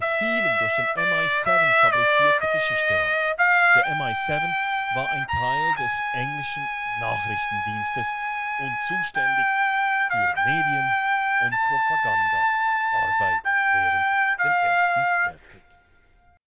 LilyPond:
\new Staff \with { instrumentName = "trumpet" } { \time 4/4 \tempo 4 = 125 e''2 d''4 e''4 | d''4 dis''2 f''4 | g''2. ais''4 | gis''1~ |
gis''2. g''4~ | g''4 f''8 g''2~ g''8 | a''1 | g''2 f''2 | }